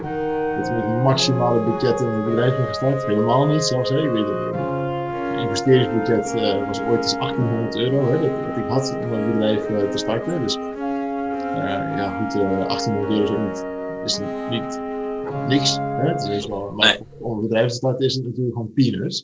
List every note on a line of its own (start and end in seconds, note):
0.00 1.12 D#3
0.00 1.14 D#4
0.00 0.57 A#4
0.00 1.14 F#5
0.59 1.15 C5
1.12 1.68 F3
1.12 3.97 G#4
1.12 2.84 C#5
1.12 2.27 G#5
1.69 2.26 F#3
2.27 4.54 G#3
2.27 4.52 D#5
2.84 5.11 C5
3.98 4.53 F#4
4.52 5.11 C#3
4.52 5.66 F4
4.52 7.35 F5
5.11 5.63 C#4
5.11 5.66 A#4
5.63 6.20 C4
5.63 6.23 D#4
5.63 6.21 A4
6.21 6.78 A#3
6.21 7.92 C#4
6.21 7.91 A#4
6.78 7.35 G#3
7.36 7.91 F#3
7.36 10.77 D#5
7.91 9.04 G#3
7.91 9.07 C4
7.91 11.87 G#4
9.05 9.62 A#3
9.05 9.62 C#4
9.62 10.20 C4
9.62 10.19 D#4
10.20 10.74 G#3
10.20 10.75 C4
10.74 11.31 C#4
10.74 14.15 C#4
10.74 13.03 F5
11.32 11.89 C4
11.87 12.47 A#3
11.87 14.14 A#4
12.47 13.01 G#3
13.01 14.12 F#3
13.01 15.28 D#5
14.12 15.25 G#3
14.12 15.30 C4
14.12 16.43 G#4
15.28 16.42 C#3
15.28 16.43 G#3
15.28 16.42 F5